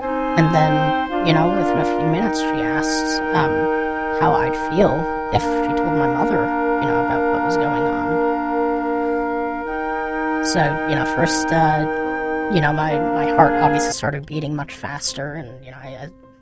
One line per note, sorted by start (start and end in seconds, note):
0.00 1.07 C4
0.00 1.09 D#4
0.00 1.62 C5
0.00 0.53 G#5
0.53 1.07 G5
1.09 2.15 D4
1.09 2.16 F4
1.09 2.15 F5
1.64 13.40 A#4
2.15 3.22 D#4
2.15 5.37 D#4
2.15 5.36 G5
3.23 5.37 D#3
5.36 9.64 A#3
5.36 9.65 D4
5.36 9.65 F5
9.64 11.78 D#4
9.64 12.85 D#4
9.64 12.86 G5
11.78 12.85 D#3
12.85 13.92 A#3
12.85 13.92 D4
12.85 13.92 F5
13.40 13.92 G#4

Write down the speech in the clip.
and then, you know, within a few minutes, she asked um, how I'd feel if she told my mother, you know, about what was going on. So, you know, first, uh, you know, my, my heart obviously started beating much faster, and, you know, I, I